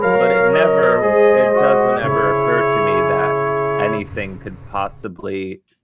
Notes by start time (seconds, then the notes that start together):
0.00 F#3 A#4 C#5 F5
0.52 D#5
1.00 G#3 G#4 C5
1.53 F#4
2.02 C#3 E4 G#4 C#5